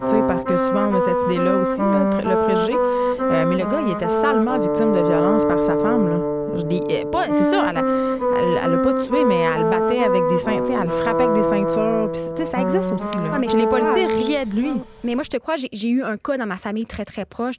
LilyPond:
\new Staff \with { instrumentName = "bassoon" } { \time 4/4 \tempo 4 = 134 c4 c'4 b4 c'4 | g4 a4 b4 c'4 | gis4 a4 d2~ | d1~ |
d16 d'4 c'4 b4 c'8.~ | c'16 b4 a4 b4 b,8.~ | b,16 e2.~ e8. | fis4 gis4 a2 | }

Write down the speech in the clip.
parce que souvent, on a cette idée-là aussi, là, le préjugé. Euh, mais le gars, il était salement victime de violence par sa femme, là. Je dis, euh, pas, c'est sûr, elle a, elle, l'a pas tué, mais elle le battait avec des ceintures, elle le frappait avec des ceintures. Puis, ça existe aussi, là. mais les policiers riaient de lui. Mais moi, je te crois, j'ai eu un cas dans ma famille très, très proche